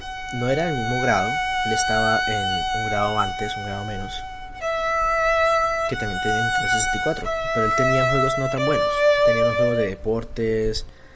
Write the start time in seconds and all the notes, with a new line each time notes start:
0.00 F#5
4.60 E5
5.92 F#5
7.24 E5
8.57 D5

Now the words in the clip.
no era del mismo grado, él estaba en un grado antes, un grado menos, que también tenía Nintendo 64, pero él tenía juegos no tan buenos. Tenía unos juegos de deportes,